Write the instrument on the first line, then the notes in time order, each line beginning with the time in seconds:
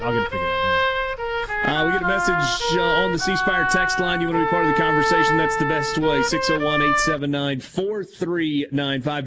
oboe
0.00 A#4
0.31 C5
1.18 A#4
1.48 G#4
1.74 F#4
2.01 F4
2.59 A#4
3.19 F#4
4.31 A4
6.01 A#4
6.30 C5
6.59 D5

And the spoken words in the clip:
I'll get it figured out. Don't worry. Uh, we get a message uh, on the C Spire text line. You want to be part of the conversation? That's the best way. 601 879 4395.